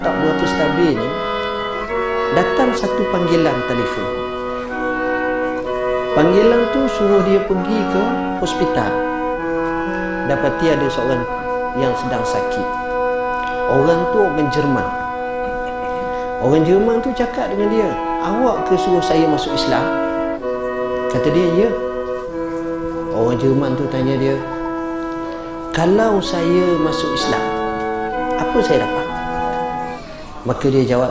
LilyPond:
<<
  \new Staff \with { instrumentName = "flute" } { \time 4/4 \tempo 4 = 64 fis''4 e''2 dis''4~ | dis''4 b'4 dis''4 e''4 | fis''2 gis''2 | fis''1~ |
fis''2~ fis''8. gis''4 fis''16~ | fis''8. e''4 dis''2 gis''16~ | gis''1~ | gis''4 fis''2 gis''4 | }
  \new Staff \with { instrumentName = "oboe" } { \time 4/4 ais'4 b'4 cis''4 b'4~ | b'4 fis'4 b'2 | ais'4 b'2.~ | b'1~ |
b'1~ | b'8. ais'4 b'2~ b'16~ | b'1 | cis''2 b'2 | }
  \new Staff \with { instrumentName = "clarinet" } { \time 4/4 cis'4 gis'4 fis'2~ | fis'4 dis'4 fis'4 gis'4 | cis'4 dis'4 e'2 | dis'1~ |
dis'2~ dis'8. e'4 fis'16~ | fis'8. e'4 fis'2 e'16~ | e'1~ | e'2 dis'4 b4 | }
  \new Staff \with { instrumentName = "bassoon" } { \time 4/4 fis4 gis4 ais4 b4 | b,2 b8 ais8 gis4 | fis4 b4 e8 fis8 gis8 e8 | b1~ |
b2~ b8. e'4 dis'16~ | dis'8. cis'4 b2 e16~ | e2 e'4. dis'8 | cis'8 b8 a4 b4 e4 | }
>>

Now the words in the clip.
tak berapa stabil ni datang satu panggilan telefon. Panggilan tu suruh dia pergi ke hospital. Dapati ada seorang yang sedang sakit. Orang tu orang Jerman Orang Jerman tu cakap dengan dia, awak ke suruh saya masuk Islam? Kata dia, ya. Orang Jerman tu tanya dia, kalau saya masuk Islam, apa saya dapat? Maka dia jawab